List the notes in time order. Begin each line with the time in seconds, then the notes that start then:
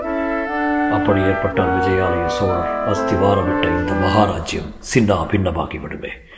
0.00 C#4 E4 A4 E5
0.46 D4 F#5
1.07 G4 E5
1.49 A#3 C#4 F#5
1.56 F#4
1.99 B3 D5
2.46 G#3 E4
2.89 A3 C4 C5
3.38 D3 D4 A4
3.82 G3 G4 B4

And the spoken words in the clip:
அப்படி ஏற்பட்டால் விஜயாலய சோழர் அஸ்திவாரமிட்ட இந்த மகாராஜ்யம் சின்னா பின்னமாகி விடுமே